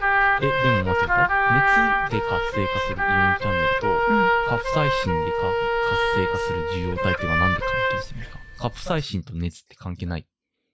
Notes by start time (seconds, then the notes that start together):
0.00 G4
0.41 C5
0.85 A#4
1.07 F4
1.28 G4
2.10 A#4
2.52 C5
2.97 G4
3.40 C5
3.81 A#4
4.64 C5
5.06 A#4
6.96 C5
7.17 D5
7.60 C5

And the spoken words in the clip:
え、でも待ってください。熱で活性化するイオンチャンネルと、うん。カプサイシンでか活性化する受容体っていうのはなんで関係してるんですかカプサイシンと熱って関係ない